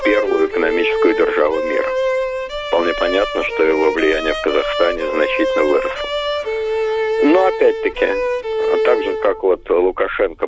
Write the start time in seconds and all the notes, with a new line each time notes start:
0.00 C5
0.25 G4
0.51 A4
1.50 C5
2.49 D5
3.48 A#4
3.97 D#5
4.47 D5
4.98 C5
5.95 D5
6.44 A4
7.95 B4
8.42 A4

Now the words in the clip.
первую экономическую державу мира вполне понятно, что его влияние в Казахстане значительно выросло. Но опять-таки, так же, как вот Лукашенко